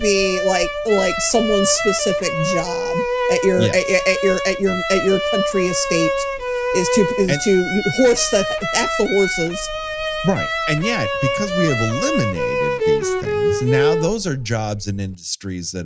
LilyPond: \new Staff \with { instrumentName = "violin" } { \time 4/4 \tempo 4 = 136 d''2 e''4 d''4 | e''8 d''8 cis''4 b'2~ | b'8 cis''2 e''4 d''8~ | d''8 cis''2 b'4.~ |
b'8 fis''2 dis''4 e''8~ | e''8 fis''4 dis''2 e''8~ | e''8 cis''4. d''8 e''8 cis''4 | b'4 a'8 fis'8 gis'4 a'4 | }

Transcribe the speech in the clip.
be like like someone's specific job at your Yes. at, at your at your at your country estate is to is And- to horse the half the horses. Right. And yet, because we have eliminated these things, now those are jobs and industries that